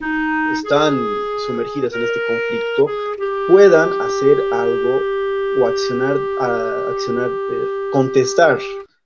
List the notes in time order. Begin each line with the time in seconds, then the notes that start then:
0.01 D#4
0.63 G#4
1.91 A#4
2.84 G#4
3.18 G4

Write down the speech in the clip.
están sumergidos en este conflicto puedan hacer algo o accionar, accionar eh, contestar